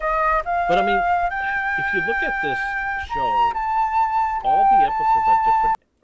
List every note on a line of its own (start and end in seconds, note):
0.00 0.43 D#5
0.45 1.30 F5
1.30 3.06 G5
3.09 3.53 A#5
3.53 4.42 A5
4.42 4.86 G5
4.86 5.75 A5